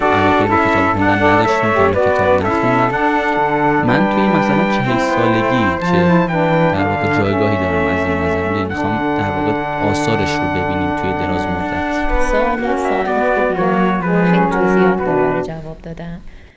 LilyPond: <<
  \new Staff \with { instrumentName = "trumpet" } { \time 4/4 \tempo 4 = 124 d''4 e''4 fis''4 e''4 | d''4 e''4 fis''2 | g''1 | a''4 g''4 f''4 e''4~ |
e''2 fis''2~ | fis''1~ | fis''2~ fis''8 e''8 d''4 | cis''4 b'4 ais'4 b'4 | }
  \new Staff \with { instrumentName = "flute" } { \time 4/4 a'2~ a'8 d''8 cis''4 | b'4 a'2. | b'2 c''2~ | c''4 b'4 a'2~ |
a'1~ | a'1~ | a'4 b'4 fis'2~ | fis'4 gis'4 fis'2 | }
  \new Staff \with { instrumentName = "saxophone" } { \time 4/4 fis'4 e'4 d'8 a'4 g'8 | fis'4 e'4 d'2~ | d'2 e'2 | f'8 e'8 d'2 cis'4~ |
cis'2 d'2~ | d'1~ | d'2 cis'4 b4 | ais4 gis8 cis'4. d'4 | }
  \new Staff \with { instrumentName = "cello" } { \time 4/4 d'4 cis'4 d'4 a4 | b4 cis'4 d'4 d4 | g2 c'8 b8 a8 c'8 | f4 e4 d4 a4~ |
a2 d2~ | d1 | d'4 b4 ais4 b4 | fis4 f4 fis4 b,4 | }
>>